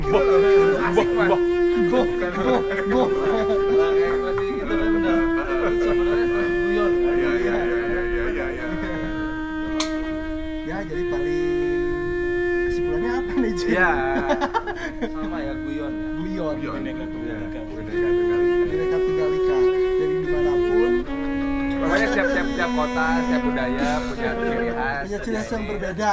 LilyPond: \new Staff \with { instrumentName = "viola" } { \time 4/4 \tempo 4 = 77 g'4 f'2 g'4~ | g'2 e'4 f'4~ | f'2. dis'4~ | dis'2 f'2~ |
f'2. dis'4~ | dis'2. f'4 | fis'2 f'4 cis'4~ | cis'4 b2 ais4 | }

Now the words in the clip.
gitu loh. Itu asik, Mas. Boh boh boh nah kayak ekspresi gitu kan udah. Itu sebenarnya ekspresi guyon kan? Iya iya iya iya iya iya. Iya. Ya jadi paling kesimpulannya apa nih Jin? Iya. sama ya guyon ya guyon Guyon. Bineka Tunggal Ika. Bineka Tunggal Ika. Bineka Tunggal Ika jadi di mana pun Pokoknya setiap setiap setiap kota, setiap budaya punya ciri khas. punya ciri khas yang berbeda